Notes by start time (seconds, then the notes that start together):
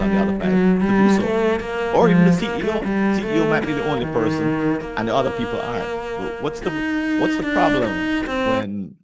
0.00 G3
0.42 F#3
0.81 G3
1.20 A3
1.60 A#3
2.00 F3
2.39 A#3
2.62 A3
2.84 G3
3.22 A3
3.64 A#3
4.02 D#3
4.80 A#3
6.63 D#4
7.42 D4
7.85 D#4
8.26 C4